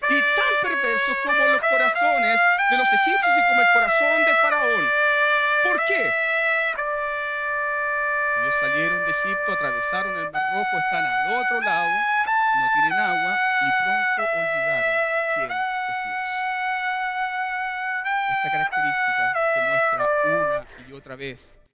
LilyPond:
\new Staff \with { instrumentName = "trumpet" } { \time 4/4 \tempo 4 = 93 d''4 cis''4 d''8 e''8 f''4 | g''4 f''4 e''4 d''4~ | d''4 e''4. d''4.~ | d''1 |
fis''2 gis''4 a''4 | fis''2 e''2 | fis''1 | g''4 fis''4 e''4 d''4 | }